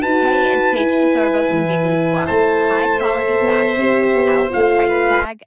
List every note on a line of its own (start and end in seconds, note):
0.00 0.77 D#4
0.00 0.75 F#4
0.00 2.25 B4
0.00 0.75 A5
0.75 1.49 E4
0.75 3.01 E4
0.75 2.25 G#5
1.49 2.24 E3
2.25 3.40 A3
2.25 4.87 C5
2.25 3.00 A5
3.00 3.76 A4
3.00 4.50 E5
3.40 3.76 B3
3.76 4.13 C4
3.76 4.49 G4
4.14 4.51 B3
4.49 5.25 A3
4.49 5.24 F4
4.49 5.25 F5
4.88 5.25 B4